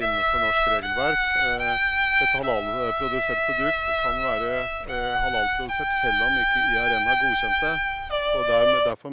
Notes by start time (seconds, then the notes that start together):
0.00 E5
0.81 F#5
1.58 G5
2.43 E5
4.88 F#5
5.68 G5
8.10 D5